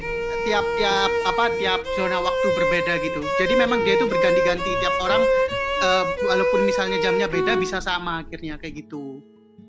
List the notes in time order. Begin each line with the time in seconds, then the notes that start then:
0.00 A#4
1.84 C5
3.21 C#5
3.44 C5
3.67 A#4
4.09 C5
4.57 C#5
5.04 C5
5.48 C#5
6.17 B4
6.84 A#4
7.31 F#4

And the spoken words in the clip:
Tiap-tiap apa tiap zona waktu berbeda gitu. Jadi memang dia itu berganti-ganti tiap orang eh, walaupun misalnya jamnya beda bisa sama akhirnya kayak gitu.